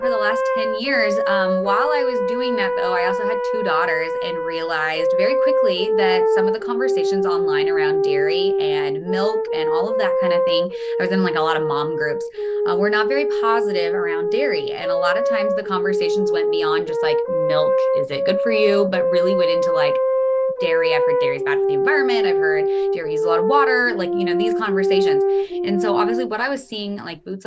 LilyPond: \new Staff \with { instrumentName = "horn" } { \time 4/4 \tempo 4 = 73 c''4 cis''4 b'2~ | b'2 c''4 a'4 | g'2. a'8 ais'8 | c''4 ais'2 gis'4~ |
gis'2 cis''4 gis'4~ | gis'8 ais'8 c''4 cis''4 c''4~ | c''4 b'4 g'2 | a'4 f'4 g'4 f'4 | }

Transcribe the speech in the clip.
for the last 10 years. Um, while I was doing that, though, I also had two daughters and realized very quickly that some of the conversations online around dairy and milk and all of that kind of thing, I was in like a lot of mom groups, uh, were not very positive around dairy. And a lot of times the conversations went beyond just like milk, is it good for you? But really went into like, dairy. I've heard dairy is bad for the environment. I've heard dairy uses a lot of water, like, you know, these conversations. And so obviously what I was seeing like boots